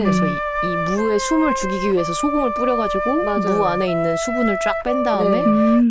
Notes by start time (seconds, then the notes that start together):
0.03 D5
0.96 C5
1.95 D5
3.86 E5
4.84 D5